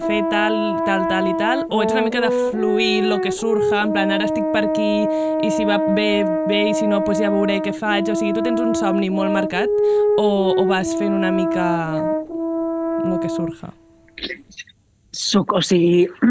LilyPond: \new Staff \with { instrumentName = "horn" } { \time 4/4 \tempo 4 = 142 e'1 | a4 b4 fis'2 | gis'4 dis'2.~ | dis'1~ |
dis'2~ dis'8 e'4.~ | e'4. dis'4 gis'4.~ | gis'8 fis'4 e'2~ e'8 | dis'4 e'2. | }